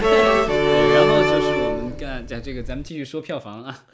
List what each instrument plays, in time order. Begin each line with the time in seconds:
0.00 cello A3, viola A4, violin C#5 E5
0.25 viola G4
0.46 cello D3, viola F#4, violin A4 D5